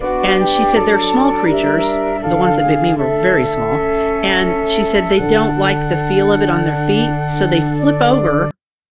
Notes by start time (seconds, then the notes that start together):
0.00 B3 D4 F#4 D5
0.39 G4
0.74 F#3 A4
1.45 G3 A#4 E5
2.21 D3 A4 F5
2.59 G#4
2.96 A3 A4 E5
3.68 C#4
5.17 D3 D4 F#5
7.77 D5